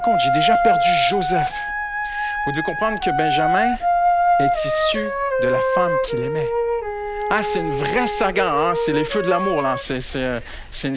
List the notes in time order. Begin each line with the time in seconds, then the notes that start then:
0.00 F5
1.09 F#5
1.50 G#5
3.00 F#5
3.79 F5
4.55 D#5
4.93 C#5
5.30 C5
6.08 A#4
6.81 G#4
8.34 A#4
9.09 C#5